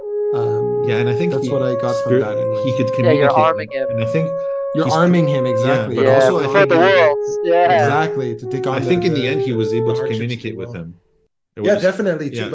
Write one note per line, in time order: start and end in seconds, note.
0.00 1.46 G#4
1.46 2.20 C#5
2.20 3.67 C5
3.68 5.13 C#5
5.13 5.86 C5
5.88 8.41 G#4
8.41 8.77 F#4
8.77 9.13 F4
9.17 9.51 G4
9.51 10.24 A4